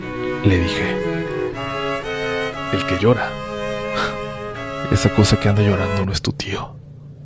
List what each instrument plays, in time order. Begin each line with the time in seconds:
0.00 cello B2, viola D#4, violin F#4 B4
0.51 cello G#3, violin G#4
0.78 cello F#3
1.01 cello E3, viola E4
1.26 cello D#3, viola F#4
1.52 cello C#3, viola G#4, violin C#5 E5
1.76 cello C#4
2.02 cello C4, viola A4, violin D#5 F#5
2.52 cello C#4, viola G#4, violin C#5 E5
3.02 cello G#3, violin C5 D#5
4.54 cello C#4, violin C#5 E5
5.54 cello G#3, violin B4 D#5
5.77 violin E5